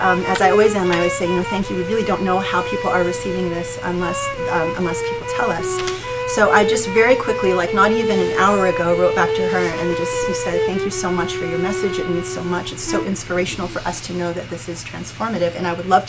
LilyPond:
\new Staff \with { instrumentName = "violin" } { \time 4/4 \tempo 4 = 147 b'8 ais'8 gis'4 cis''4 b'8 ais'8 | b'1~ | b'4.~ b'16 cis''4 b'4 ais'16~ | ais'8. b'4 fis'4 b'4 a'16~ |
a'8. ais'4 b'4 a'4~ a'16~ | a'8. b'4 a'2 b'16~ | b'4.~ b'16 a'8 g'8 fis'4~ fis'16~ | fis'2.~ fis'8 e'8 | }